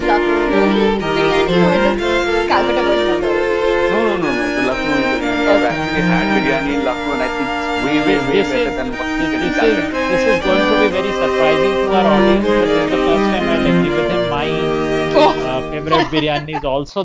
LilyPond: <<
  \new Staff \with { instrumentName = "violin" } { \time 4/4 \tempo 4 = 121 ais'2 dis''4 c''4 | f''4 d''4. c''4.~ | c''8 gis''4 g''4 f''4 g''8~ | g''4. f''2~ f''8~ |
f''2 g''2 | gis''4 g''4 dis''2 | d''4 c''8 d''8 dis''2 | d''4 dis''2. | }
  \new Staff \with { instrumentName = "violin" } { \time 4/4 f'4 g'8 a'8 ais'4 a'8 ais'8 | c''8 a'8 ais'4. a'4.~ | a'8 ais'2.~ ais'8~ | ais'1~ |
ais'1 | c''4 d''4 c''2 | ais'4 gis'4 g'4 f'4~ | f'4 g'2. | }
  \new Staff \with { instrumentName = "viola" } { \time 4/4 d'2 g'4 f'4~ | f'1~ | f'4. dis'4 d'4 dis'8~ | dis'4. d'2~ d'8~ |
d'2 dis'2~ | dis'4 d'4 g'2~ | g'8 f'8 dis'2 c'4 | ais1 | }
  \new Staff \with { instrumentName = "cello" } { \time 4/4 ais8 a8 g4 dis4 f8 g8 | a8 ais8 c'8 cis'8 dis'8 f'4.~ | f'8 d'4 c'4 ais4 dis8 | f8 g8 dis8 ais2~ ais8~ |
ais2 dis'4 d'4 | c'4 b4 c'2 | g4 gis8 ais8 c'8 g8 gis8 f8 | ais8 ais,8 dis2. | }
>>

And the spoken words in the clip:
Lucknowi biryani or the Calcutta version of the Awadhi biryani? no, no, no, no, the Lucknow biryani. I've actually had biryani in Lucknow, and I think it's way, way, way this better is- than what we Th- get in this is Calcutta. this is going to be very surprising to our audience, but this is the first time I'll agree with him. My oh, uh, favorite biryani is also